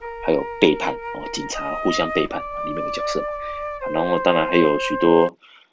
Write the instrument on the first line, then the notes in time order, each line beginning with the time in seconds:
flute
0.00 A#4
1.52 D#5
2.29 D5
3.80 C5